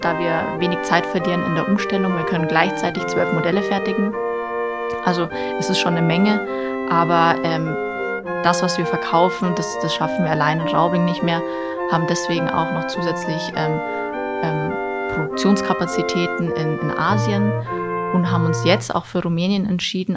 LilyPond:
<<
  \new Staff \with { instrumentName = "trumpet" } { \time 4/4 \tempo 4 = 102 c''4 d''4 dis''4 d''4 | g''4 f''4 dis''4 d''4~ | d''4 g''4 f''4 e''4~ | e''4 f''4 gis''4 g''8 f''8 |
ais''4 g''8 a''8 ais''2 | a''4 g''4 a''4 f''4 | g''4 f''4 dis''4 f''4 | d''2 c''4 ais'4 | }
  \new Staff \with { instrumentName = "horn" } { \time 4/4 g'2~ g'8 c''8 ais'4~ | ais'4 a'4 ais'2~ | ais'4 g'2.~ | g'4 gis'8 ais'8 c''4 ais'4 |
dis''8 d''8 dis''4 d''4 c''4~ | c''2. ais'8 gis'8 | g'2. f'4~ | f'4 ais'4 a'4 ais'4 | }
  \new Staff \with { instrumentName = "trombone" } { \time 4/4 dis'4 d'4 c'4 g'8 f'8 | dis'8 d'8 c'4 g'4 f'4~ | f'4 d'2 c'4~ | c'2 f'2~ |
f'4 dis'4 f'4 g'4 | f'4 e'4 f'8 dis'8 d'4~ | d'2 c'2 | ais8 c'8 d'8 dis'8 f'2 | }
  \new Staff \with { instrumentName = "tuba" } { \time 4/4 c'4 b4 c'4 g8 f16 g16 | dis4 f4 g8 a8 ais4~ | ais4 b2 c'4~ | c'4 gis8 g8 f4 ais4 |
gis8 ais8 c'4 d'4 e'4 | f'4 c'4 f4 ais4 | b2 c'4 a4 | ais4 ais,4 f4 ais,4 | }
>>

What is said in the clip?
da wir wenig Zeit verlieren in der Umstellung. Wir können gleichzeitig zwölf Modelle fertigen. Also es ist schon eine Menge, aber ähm, das, was wir verkaufen, das, das schaffen wir allein in Raubling nicht mehr haben deswegen auch noch zusätzlich ähm, ähm, Produktionskapazitäten in, in Asien und haben uns jetzt auch für Rumänien entschieden.